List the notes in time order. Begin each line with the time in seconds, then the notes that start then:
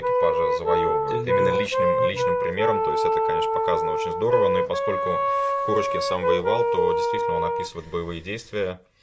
0.00 B4
0.61 A4
1.25 B4
1.70 C5
2.12 B4
2.55 A4
4.26 B4
4.70 C#5
6.19 B4
6.42 A#4